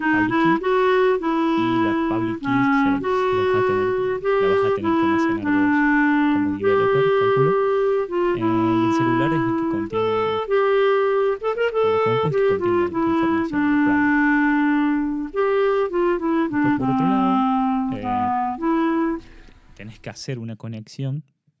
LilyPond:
\new Staff \with { instrumentName = "clarinet" } { \time 4/4 \tempo 4 = 100 dis'8 e'8 fis'4 e'2 | cis'4 fis'2 g'4 | e'4 d'2 g'4~ | g'4. f'8 e'2~ |
e'8 a'4 g'4. a'16 ais'16 a'8~ | a'8 g'8 f'8 e'4 d'4.~ | d'4. g'4 f'8 e'8 d'8 | c'2 b4 e'4 | }